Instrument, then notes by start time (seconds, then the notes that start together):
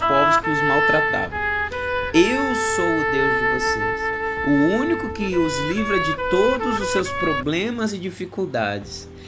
oboe
0.00 E4
0.43 A4
1.31 G#4
1.71 B4
2.13 A4
5.31 B4
5.75 C#5
6.17 B4
6.59 A4
6.80 B4
7.04 C#5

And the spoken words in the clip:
povos que os maltratavam. Eu sou o Deus de vocês, o único que os livra de todos os seus problemas e dificuldades.